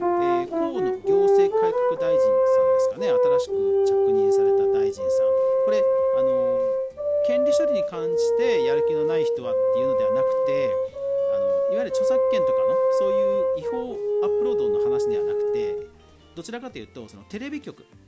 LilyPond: \new Staff \with { instrumentName = "horn" } { \time 4/4 \tempo 4 = 121 f'4 e'8 fis'8 g'4 a'8 b'8 | c''2 b'4 g'4~ | g'2 c''2~ | c''2 d''2 |
ais'2. c''4~ | c''2 cis''2 | c''2.~ c''8 ais'8 | gis'1 | }